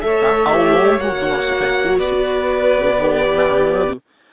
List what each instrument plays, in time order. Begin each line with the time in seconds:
0.00 cello A3, viola A4, violin C#5 E5
0.50 viola G4
0.98 cello A#3, viola F#4, violin F#5
1.97 cello B3, violin B4 D5
2.99 viola G4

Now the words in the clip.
Tá? Ao longo do nosso percurso, eu vou narrando